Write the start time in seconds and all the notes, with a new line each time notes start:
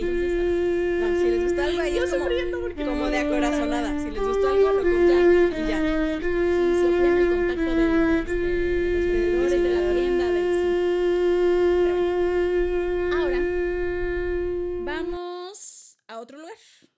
0.00 F4
2.75 D4
4.15 G4
4.82 F4
5.51 D#4
6.21 F4
7.56 E4
8.27 F4